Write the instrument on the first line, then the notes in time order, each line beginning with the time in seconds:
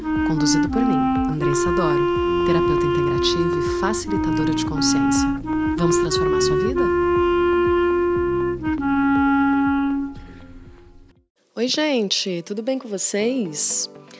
clarinet
0.00 D#4
0.33 D4
0.67 C4
1.39 F4
4.04 D#4
4.70 C#4
5.43 D#4
5.76 F4
6.07 F#4
6.72 F4
8.58 D#4
8.77 C#4